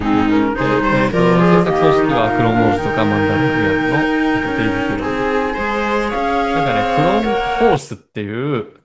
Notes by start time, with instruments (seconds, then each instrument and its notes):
0.00 cello G#2, clarinet C4, viola D#4, flute G#4
0.28 clarinet C#4, flute A#4
0.53 cello G#3, clarinet D#4, viola G#4, flute C5
0.81 cello G3, viola C5
1.11 cello F3, clarinet F4, viola A#4, flute D5
1.39 viola G#4
1.64 cello D#3, clarinet A#3, viola G4, flute D#5
1.95 clarinet D#4
2.08 viola G#4, flute F5
2.23 cello A#2, viola A#4
2.51 clarinet D4
2.77 cello D#3, clarinet D#4, flute G5
3.88 cello D#4
4.44 cello C#4
4.98 cello C4, viola G#4, flute G#5
5.54 cello G#3, clarinet G#4, viola C5
6.08 viola C#5, flute F5
6.14 cello C#4
6.66 cello C4
7.22 cello A#3, clarinet A#4, flute F#5